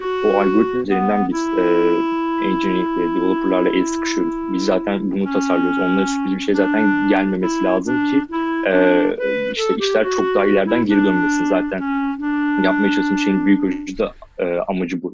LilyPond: \new Staff \with { instrumentName = "clarinet" } { \time 4/4 \tempo 4 = 138 fis'2 b4 e'4~ | e'1~ | e'1 | cis'2. d'4~ |
d'4 e'4 d'4 e'4 | d'4 b'4 a'8 g'8 fis'4~ | fis'8 e'8 d'2 cis'4 | d'1 | }